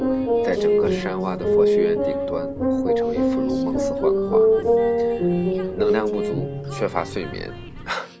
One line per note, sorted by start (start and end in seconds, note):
0.00 0.26 C4
0.26 0.55 A#3
0.55 0.84 G#3
0.84 1.42 F#3
1.43 1.95 G#3
1.95 2.53 C#4
2.60 2.85 C4
2.85 3.14 A#3
3.15 3.72 C4
3.74 4.01 C#4
4.01 4.30 G3
4.30 4.59 A3
4.64 5.19 A#3
5.19 5.44 F3
5.44 5.72 F#3
5.77 6.33 G#3
6.33 6.90 C#3